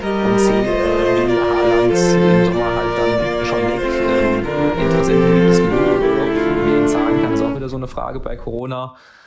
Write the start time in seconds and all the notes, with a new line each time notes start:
0.00 G3 G4 A#4 D#5
0.65 A3 F4 C5
1.27 A#3 A#4 D5
1.88 F3 A4 C5
2.52 A#2 A#4 D5
3.17 A#3 F4
3.77 A3 C4 C5
4.42 D3 D4 A#4
4.74 E3 C4 G4
5.05 F3 A4
5.38 F4
5.69 B2 D4 G4
6.00 C#3 A3 E4
6.34 D3 F4
6.67 D4
6.94 A2 E4
7.28 C#4